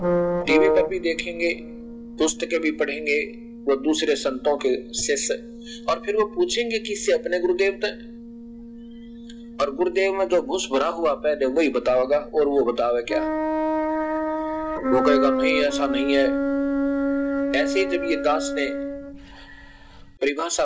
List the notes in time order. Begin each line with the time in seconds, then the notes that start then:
0.00 F3
0.46 D#3
0.87 A#3
13.08 D#4
14.81 C4
15.66 C#4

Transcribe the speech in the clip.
टीवी पर भी देखेंगे, पुस्तकें भी पढ़ेंगे, वो दूसरे संतों के शिष्य और फिर वो पूछेंगे किससे? अपने गुरुदेव तक। और गुरुदेव में जो भूस भरा हुआ पहले वही बताओगा और वो बतावे क्या? वो कहेगा, नहीं, ऐसा नहीं है। ऐसे ही जब ये दास ने परिभाषा